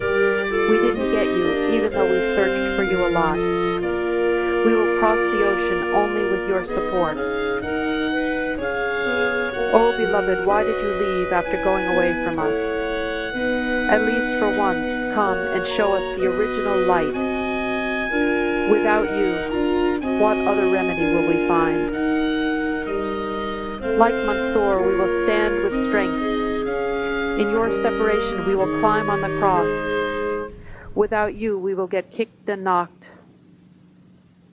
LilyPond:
<<
  \new Staff \with { instrumentName = "oboe" } { \time 4/4 \tempo 4 = 63 d''4 dis''4 f''4. dis''8 | d''2. dis''8 f''8 | fis''4 f''4 fis''4 dis''4 | gis''4 fis''2.~ |
fis''8 ais''8 dis''4 gis''2 | fis''8 ais''8 gis''2 fis''4 | dis''4 f''4 cis''4 dis''4 | f''4 dis''4 cis''4 c''4 | }
  \new Staff \with { instrumentName = "clarinet" } { \time 4/4 ais'8 a'8 g'4 c''4 ais'8 a'8 | ais'2. gis'16 dis'16 gis'8 | ais'8 b'8 cis''4. ais'8 b'4~ | b'4 cis''4 b'2 |
cis''4 b'4 dis''4 ais'4~ | ais'4 dis''4 ais'2~ | ais'4 c''4 ais'4. gis'8~ | gis'4 ais'4 gis'8 g'8 gis'4 | }
  \new Staff \with { instrumentName = "viola" } { \time 4/4 g'8 f'8 dis'8 d'8 c'4 f'4~ | f'2. dis'4~ | dis'4 gis'4 fis'2 | e'2 dis'2 |
fis'2. f'4 | dis'8 f'8 fis'4 f'4 dis'4~ | dis'4 c'4 f'4 dis'4 | cis'4. ais8 dis'2 | }
  \new Staff \with { instrumentName = "tuba" } { \time 4/4 g4 c'8 ais8 a8 g8 f4 | ais2. b8 cis'8 | dis'4 cis'8 b8 ais8 fis8 cis'4~ | cis'8 b8 a4 b2 |
ais4 b4 c'4 d'4 | dis'8 d'8 c'4 d'4 dis'4 | g4 a4 ais4 c'4 | cis'4 g4 dis4 gis4 | }
>>